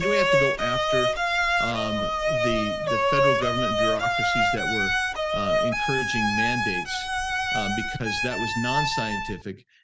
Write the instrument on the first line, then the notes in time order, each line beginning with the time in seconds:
violin
0.00 C#5
0.58 D#5
1.16 F5
1.74 D#5
2.86 C#5
3.41 D#5
3.99 F5
4.57 F#5
5.15 D#5
5.71 G#5
6.85 F#5
8.04 G#5
8.30 A5